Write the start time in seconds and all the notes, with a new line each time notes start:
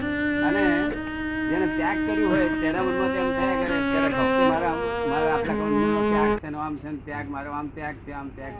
0.00 D4
0.93 D#4
2.75 C4
3.68 C#4
4.11 C4
4.53 A#3
5.47 G#3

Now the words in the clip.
ના. અને જેને ત્યાગ કર્યું હોય તેના મનમાં તેમ થયા કરે ક્યારે ખાવ? કે મારા મારા આટલા મન નો ત્યાગ છે આમ છે ત્યાગ મારો આમ ત્યાગ છે આમ ત્યાગ